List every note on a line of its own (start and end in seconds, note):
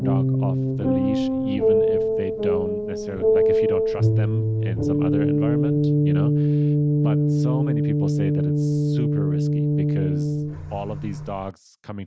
0.00 0.79 C3
0.83 1.58 C4
1.58 2.37 A3
2.37 3.16 G#3
3.20 3.98 A3
3.98 4.77 A2
4.78 10.50 D3